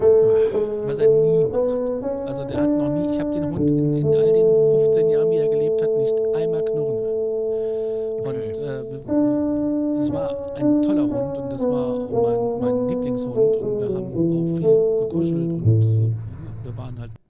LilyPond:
\new Staff \with { instrumentName = "tuba" } { \time 4/4 \tempo 4 = 119 a4 gis4 a4 b4 | cis'4 d'2 d4 | a1~ | a1~ |
a2 d'2 | cis'4 d'4 cis'4 b4 | ais4 b4. a8 gis8 fis8 | e4 a4 e4 a,4 | }